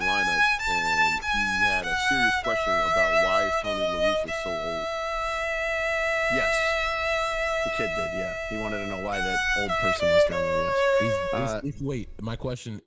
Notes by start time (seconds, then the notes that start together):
0.00 G#5
0.59 A5
1.21 G#5
1.83 F#5
2.43 E5
3.63 D#5
4.27 E5
9.11 F#5
9.68 E5
9.99 D5
10.31 C#5